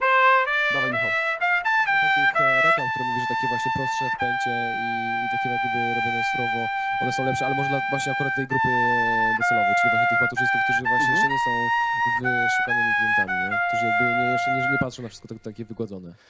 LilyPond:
\new Staff \with { instrumentName = "trumpet" } { \time 4/4 \tempo 4 = 129 c''4 d''4 e''4 f''8 a''8 | g''4 e''4 a''2~ | a''4 g''2.~ | g''1~ |
g''2~ g''16 a''4.~ a''16~ | a''16 f''2 g''4 a''8.~ | a''16 ais''2 fis''4 gis''8.~ | gis''8 fis''8 f''2. | }